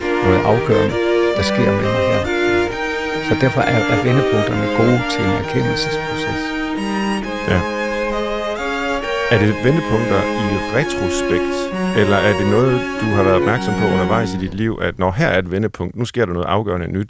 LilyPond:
<<
  \new Staff \with { instrumentName = "violin" } { \time 4/4 \tempo 4 = 133 ais'4. c''8 d''2 | dis''4 f''4 g''2 | f''4 dis''4 f''2 | g''2. ais''4 |
gis''2 dis''4 f''4 | g''4 gis''2.~ | gis''2 ais''2 | gis''4.~ gis''16 fis''2~ fis''16 | }
  \new Staff \with { instrumentName = "violin" } { \time 4/4 f'4 g'8 a'8 ais'4 b'4 | c''4 ais'2.~ | ais'8 gis'8 g'4 c''4 ais'4~ | ais'1 |
c''2. cis''4~ | cis''4 c''2. | cis''1~ | cis''4. b'8 ais'2 | }
  \new Staff \with { instrumentName = "viola" } { \time 4/4 d'4 dis'4 f'4 g'4~ | g'4 f'4 dis'2 | d'4 dis'2 d'4 | dis'1~ |
dis'2 gis'2 | ais'4 dis'2. | f'2 fis'2~ | fis'8. dis'16 f'4 cis'2 | }
  \new Staff \with { instrumentName = "cello" } { \time 4/4 ais4 dis4 ais4 g4 | c'4 d'4 dis'4 dis4 | ais4 c'8 ais8 gis4 ais4 | dis2 dis'4 g4 |
gis2. cis'4 | ais4 gis2. | cis'2 fis8 gis8 ais8 b8 | cis'4 cis4 fis2 | }
>>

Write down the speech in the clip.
noget afgørende, der sker med mig her. Mm. Så derfor er, er vendepunkterne gode til en erkendelsesproces. Ja. Er det vendepunkter i retrospekt, eller er det noget, du har været opmærksom på undervejs i dit liv, at når her er et vendepunkt, nu sker der noget afgørende nyt,